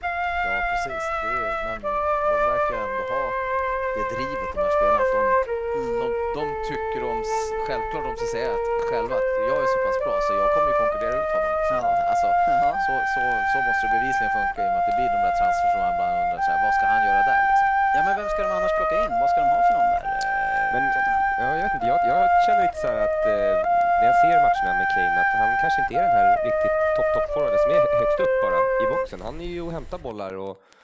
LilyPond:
\new Staff \with { instrumentName = "flute" } { \time 4/4 \tempo 4 = 66 f''4 e''4 d''4 c''4~ | c''4 d''8 c''8 ais'4 a'4~ | a'4 ais'4 c''4 d''4 | dis''4 f''4 g''2 |
f''2 g''2 | dis''4 f''4 g''2 | f''4 dis''4 f''4 g''4~ | g''8 f''8 dis''4 d''4 c''4 | }